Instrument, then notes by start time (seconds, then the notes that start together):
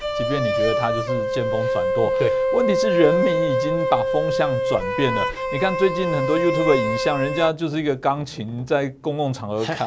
violin
0.00 D5
1.07 C5
4.79 B4
5.35 C5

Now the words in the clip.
即便你觉得他就是见风转舵，对，问题是人民已经把风向转变了。你看最近很多 YouTube 影像，人家就是一个钢琴在公共场合。